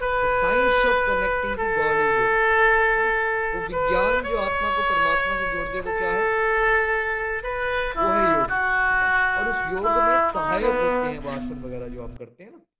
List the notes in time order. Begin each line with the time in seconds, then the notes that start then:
0.00 B4
1.57 A4
3.72 B4
4.23 C#5
5.84 A4
7.43 B4
7.95 E4
8.48 F#4
9.82 E4
10.32 D#4
10.60 B3